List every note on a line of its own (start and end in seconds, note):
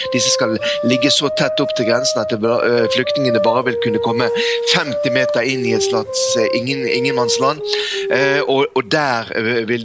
0.00 0.58 C5
0.58 1.18 D5
1.19 2.40 D#5
2.42 2.72 D5
2.74 3.02 C5
3.02 3.61 D5
3.61 4.83 A#4
4.83 5.44 D5
5.47 6.05 G4
6.05 6.66 C5
6.67 7.56 A#4
7.56 7.87 G#4
7.91 8.51 G4